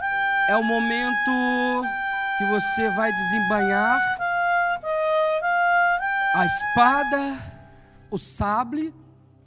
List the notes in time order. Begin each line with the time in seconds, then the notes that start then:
0.00 G5
0.60 G#5
1.81 G5
3.00 G#5
3.57 F#5
4.18 F5
4.82 D#5
5.41 F5
5.99 G5
6.58 G#5